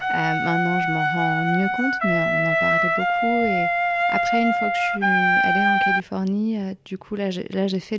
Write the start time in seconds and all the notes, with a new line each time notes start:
0.00 F#5
2.00 E5
2.98 F5
5.00 G5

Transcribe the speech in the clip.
Euh, maintenant, je m'en rends mieux compte, mais on en parlait beaucoup. Et après, une fois que je suis allée en Californie, euh, du coup, là, j'ai fait